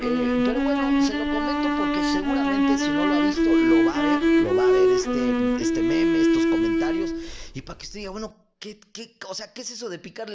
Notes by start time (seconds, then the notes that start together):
0.00 B3
0.54 C#4
1.11 D4
2.23 C#4
2.78 D4
3.36 E4
3.94 D4
4.21 E4
4.46 F#4
5.04 B3
5.59 E4